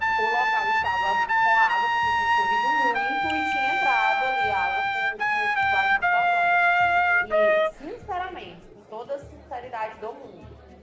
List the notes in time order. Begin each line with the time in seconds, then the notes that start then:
0.00 A5
0.84 A#5
1.28 A5
1.69 A#5
2.94 G5
5.18 G#5
5.56 G5
6.01 F5
7.30 D#5